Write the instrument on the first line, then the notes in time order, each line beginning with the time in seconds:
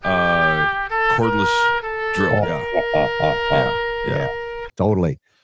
oboe
0.02 G4
0.90 A4
1.21 A#4
1.82 A4
2.41 A#4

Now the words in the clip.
Uh, cordless drill. Oh, yeah. Yeah. yeah. Yeah. Totally.